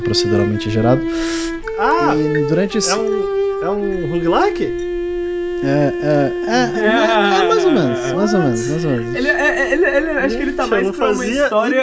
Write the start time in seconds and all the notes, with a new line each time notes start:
0.00 F4
0.52 E4
1.63 A4
2.69 G4
3.80 F4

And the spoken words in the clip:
proceduralmente é gerado. Ah! E durante esse... É um, é um roguelike? É, é, é, é, é, mais ou menos, mais ou menos, mais ou menos. Ele, é, ele, ele, acho que ele tá mais pra uma história...